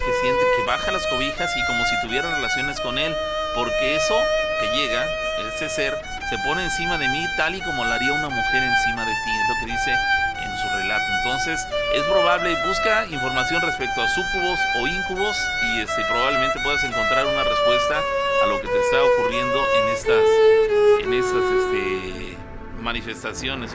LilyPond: \new Staff \with { instrumentName = "violin" } { \time 4/4 \tempo 4 = 87 b'4 dis''4 f''4 fis''4 | dis''1~ | dis''8. fis''16 g''2 fis''4 | g''4 a''4 g''4 fis''4~ |
fis''4 d''4 e''4 fis''4 | g''2 fis''4 e''4 | fis''8 e''8 d''4 cis''4 b'4 | cis''4 a'4 gis'8 fis'4. | }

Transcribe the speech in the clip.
que siente que baja las cobijas y como si tuviera relaciones con él. Porque eso que llega, ese ser, se pone encima de mí tal y como lo haría una mujer encima de ti. Es lo que dice en su relato. Entonces es probable, busca información respecto a sucubos o incubos y este, probablemente puedas encontrar una respuesta a lo que te está ocurriendo en estas, en estas este, manifestaciones